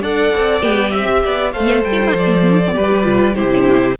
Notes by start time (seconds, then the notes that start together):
0.00 D4 A4 D5 F#5
0.35 C4
0.61 B3 G4 G5
0.91 C4 E5
1.24 B3 D5
1.52 A3 A4 C5 F5
1.84 G3 G5
2.12 F3 D5
2.74 G3 G4 B4
3.03 F4
3.34 C3 E4 G4 C5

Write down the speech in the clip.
y el tema es muy complejo. El tema